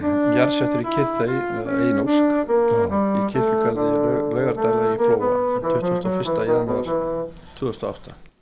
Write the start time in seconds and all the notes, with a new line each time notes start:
0.00 D4
0.83 E4
1.27 F4
1.64 C#4
2.04 D4
2.47 A#3
2.89 G3
3.33 A3
3.73 D3
4.55 A3
4.97 A#3
5.19 B3
5.62 E3
5.80 F3
6.03 F#3
6.24 E3
6.45 D#3
6.65 B2
6.85 E3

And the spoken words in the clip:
jærsettur í Kyrþei Einúsk í kirkjugarði Laugardala í Flóa þann 21. januar 2008